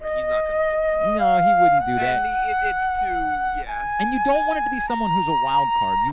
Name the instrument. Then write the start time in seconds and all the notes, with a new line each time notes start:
flute
0.00 D#5
1.19 F5
1.79 F#5
3.66 G#5
4.87 A#5